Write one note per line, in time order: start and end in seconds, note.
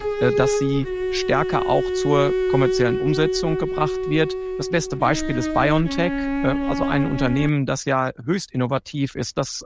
0.00 0.82 G#4
0.83 5.00 F#4
5.00 5.83 D#4
5.84 7.49 C#4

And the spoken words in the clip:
dass sie stärker auch zur kommerziellen Umsetzung gebracht wird. Das beste Beispiel ist BioNTech, äh, also ein Unternehmen, das ja höchst innovativ ist, das